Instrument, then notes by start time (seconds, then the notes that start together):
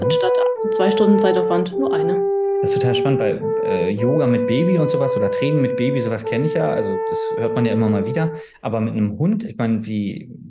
horn
0.00 B4
0.56 A4
1.71 G4
3.39 A4
3.97 B4
6.22 A4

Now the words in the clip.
hat statt zwei Stunden Zeitaufwand nur eine. Das ist total spannend, bei äh, Yoga mit Baby und sowas oder Training mit Baby, sowas kenne ich ja. Also das hört man ja immer mal wieder. Aber mit einem Hund, ich meine, wie